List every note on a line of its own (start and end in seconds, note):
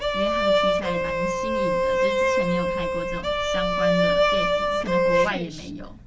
0.00 0.81 D5
0.82 3.22 C5
3.22 4.85 D5
4.86 5.27 C5